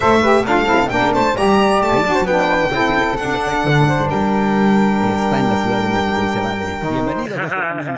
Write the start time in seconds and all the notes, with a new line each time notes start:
0.00 A3 A4 C5 E5
0.20 G4 B4
0.45 D4 F4 A4 F5
0.65 C4 E4
0.89 A#3 D4 A#4 G5
1.13 A3 C5 A5
1.36 G3 G4 D5 A#5
1.81 A3 A5
2.05 D4 F#4
2.13 C5
2.24 B3 D4 B4 G5
2.71 C4 E4 A4
3.17 D4 F#5
3.64 D3
3.88 C5
4.09 G3 A#4 G5
6.80 D#3 D#4
7.05 C5